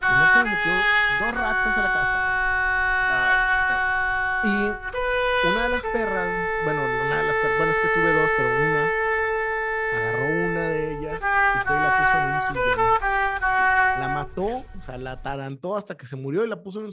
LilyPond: \new Staff \with { instrumentName = "oboe" } { \time 4/4 \tempo 4 = 134 fis'4 gis'2 fis'4~ | fis'1~ | fis'2. b'4~ | b'4 a'2.~ |
a'1~ | a'1~ | a'4 g'4 fis'2 | b'8 a'8 g'4 fis'2 | }